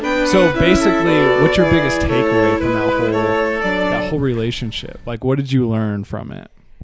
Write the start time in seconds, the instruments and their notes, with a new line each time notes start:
0.00 bassoon B3, viola D4, oboe B4, violin G5
0.27 violin F#5
0.53 bassoon C#4, viola E4, violin E5
0.80 oboe A4
1.04 bassoon B3, viola F#4, violin D5
1.55 bassoon E3, viola E4, oboe G#4
2.07 bassoon A3, oboe A4, violin C#5
2.59 bassoon G#3, oboe B4, violin B4
3.12 bassoon A3, oboe A4, violin C#5
3.61 bassoon F#3, viola D4, violin D5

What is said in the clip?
So basically, what's your biggest takeaway from that whole that whole relationship? Like, what did you learn from it?